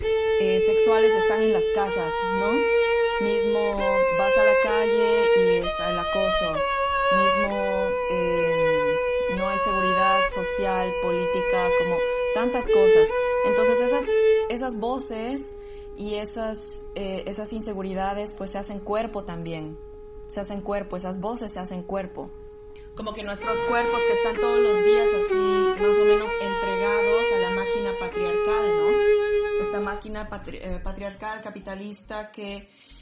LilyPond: \new Staff \with { instrumentName = "violin" } { \time 4/4 \tempo 4 = 64 a'2 ais'2 | c''4 ais'4 dis''4 cis''4 | b'2 cis''4 b'4~ | b'4. a'8 b'4 a'8 gis'8~ |
gis'1~ | gis'1~ | gis'4 ais'4 gis'4 fis'8 gis'8 | ais'2 gis'2 | }